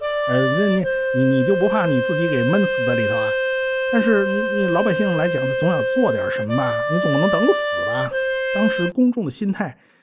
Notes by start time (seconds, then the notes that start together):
0.00 D5
0.81 C5
6.48 D5
8.10 C5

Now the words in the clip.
呃，那你你你就不怕你自己给闷死在里头啊？但是你你老百姓来讲，他总要做点什么吧？你总不能等死吧？当时公众的心态，